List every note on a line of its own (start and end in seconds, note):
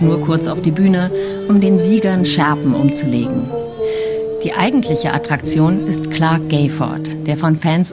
0.01 0.26 D3
0.26 0.53 E3
0.54 1.08 F#3
1.08 1.60 G3
1.60 2.14 A3
2.17 2.70 D3
2.70 3.23 D4
3.23 3.50 C4
3.50 3.75 A#3
3.75 4.84 A3
4.84 5.38 A#3
5.42 7.58 D#3